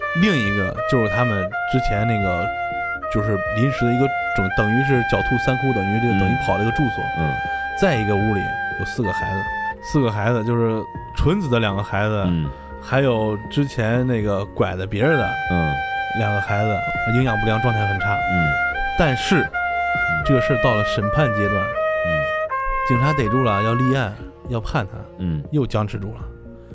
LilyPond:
\new Staff \with { instrumentName = "trumpet" } { \time 4/4 \tempo 4 = 80 d''4 dis''4 f''2 | dis''4 f''4 g''2~ | g''1 | a''4 ais''2.~ |
ais''1 | g''2 f''4 g''4 | f''4 g''4 f''4 dis''4 | d''4 dis''4 c''4 cis''4 | }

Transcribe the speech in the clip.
另一个就是他们之前那个，就是临时的一个整，等于是狡兔三窟，等于这个嗯等于跑了一个住所。嗯。再一个屋里有四个孩子，四个孩子就是纯子的两个孩子，嗯。还有之前那个拐的别人的嗯两个孩子，营养不良，状态很差。嗯但是嗯这个事儿到了审判阶段，嗯警察逮住了，要立案，要判他，嗯又僵持住了。